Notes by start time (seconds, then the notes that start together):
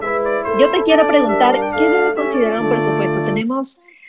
0.00 G#3 E4 B4 E5
0.24 D5
0.44 A3 A4 C5
0.86 D4 D5
1.26 G3 A#4 E5
1.51 F5
1.62 G5
1.72 A3 A4 F5
2.15 C#4 G4 E5
2.33 D5
2.40 F4
2.57 D3 A3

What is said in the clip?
yo te quiero preguntar, ¿qué debe considerar un presupuesto? Tenemos